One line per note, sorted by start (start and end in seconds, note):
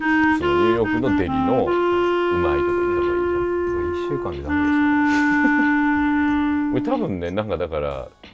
0.00 0.39 D#4
0.39 0.80 F4
0.81 1.01 D#4
1.01 1.22 D4
1.24 1.63 C4
1.63 4.45 F4
4.45 7.07 D4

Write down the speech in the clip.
そのニューヨークのデリの うまいとこ行った方がいいじゃん、はい、うん、1週間でダメでしたね。俺多分ねなんかだから